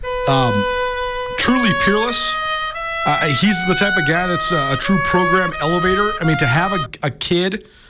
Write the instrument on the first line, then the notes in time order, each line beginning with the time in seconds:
oboe
0.03 B4
1.41 C#5
2.07 D#5
2.74 E5
3.45 F#5
4.13 D#5
4.83 C#5
5.51 D#5
6.22 F5
6.55 D#5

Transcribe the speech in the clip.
um, truly peerless. Uh, he's the type of guy that's a, a, true program elevator. I mean, to have a, a kid